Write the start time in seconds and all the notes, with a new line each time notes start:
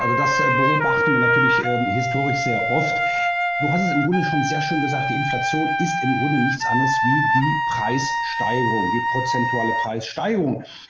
0.00 C5
0.80 A#4
1.63 F5
4.11 G5
6.59 A5
7.41 A#5